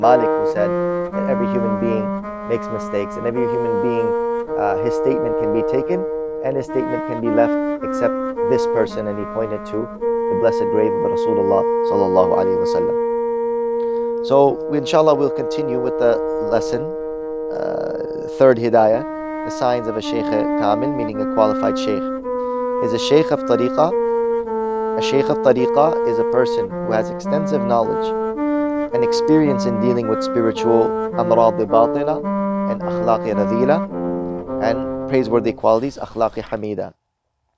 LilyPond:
\new Staff \with { instrumentName = "bassoon" } { \time 4/4 \tempo 4 = 54 dis8 f8 g4 gis4 ais4 | dis2 dis'8 d'8 c'8 ais8 | gis4 ais2.~ | ais4 dis2.~ |
dis4 dis'4 d'4 c'4 | b4 c'8 ais8 a4 ais4 | f8 g8 a8 d'8 ais8 g8 c'8 a8 | f8 d8 g8 f8 g8 f,8 c4 | }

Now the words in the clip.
Malik who said that every human being makes mistakes, and every human being, uh, his statement can be taken and his statement can be left, except this person, and he pointed to the blessed grave of Rasulullah. So, we, inshallah, we'll continue with the lesson, uh, third hidayah, the signs of a Shaykh Kamil, meaning a qualified Shaykh. Is a Shaykh of Tariqah. A Shaykh of Tariqah is a person who has extensive knowledge and experience in dealing with spiritual amrad batina and akhlaqi radila and praiseworthy qualities, akhlaqi hamida.